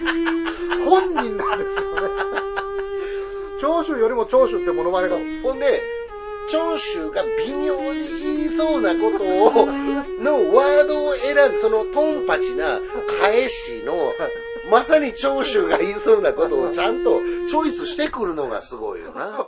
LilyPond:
\new Staff \with { instrumentName = "viola" } { \time 4/4 \tempo 4 = 106 e'4 f'4 g'2~ | g'2.~ g'8. f'16~ | f'8. dis'4 ais'4 gis'4~ gis'16~ | gis'8. a'8 fis'8 dis'8 e'16 fis'16 e'4~ e'16~ |
e'16 dis'8 cis'4 fis'2 gis'16~ | gis'8. fis'2 gis'4 ais'16~ | ais'2. gis'4~ | gis'4 f'2. | }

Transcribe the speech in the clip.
本人なんですよね。長州よりも長州ってモノマネが。ほんで、長州が微妙に言いそうなことを、のワードを選んで、そのトンパチな返しの、まさに長州が言いそうなことをちゃんとチョイスしてくるのがすごいよな。